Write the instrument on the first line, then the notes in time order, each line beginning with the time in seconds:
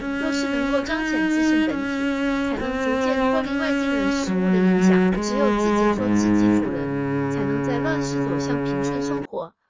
cello
0.00 C#4
0.87 D#4
1.69 C#4
2.59 C4
3.44 C#4
4.27 F#3
5.15 G#3
5.97 G#2
6.64 C#3